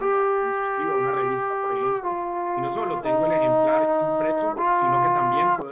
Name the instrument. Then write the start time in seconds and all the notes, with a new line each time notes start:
trombone
0.00 G4
2.02 F4
3.03 D#4
4.57 F4